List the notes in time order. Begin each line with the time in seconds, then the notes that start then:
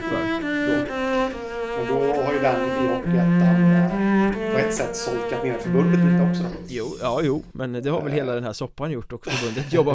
0.00 E4
0.42 D4
0.88 C4
1.31 A#3
2.15 C4
3.04 F3
3.89 G3
4.33 A3
4.79 A#3
5.64 F3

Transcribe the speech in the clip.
för Mm. då Mm. Men då har ju den i Hockeyettan eh, på ett sätt solkat ner förbundet lite också då. Jo, ja jo, men det har väl hela den här soppan gjort och förbundet jobbar